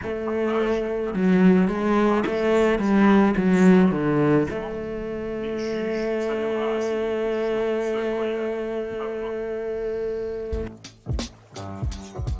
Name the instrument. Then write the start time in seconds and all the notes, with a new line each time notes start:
cello
0.02 A3
1.13 F#3
1.67 G#3
2.26 A3
2.78 G3
3.36 F#3
3.91 D3
4.50 A3